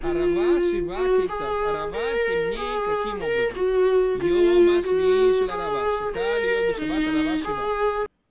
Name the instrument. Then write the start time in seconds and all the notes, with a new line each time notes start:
viola
0.03 F4
0.94 F#4
1.28 G#4
1.93 A#4
2.56 G#4
3.21 A#4
3.55 F#4
4.20 F4
4.83 F#4
5.49 G#4
6.14 A#4
6.77 D#4
7.44 G#4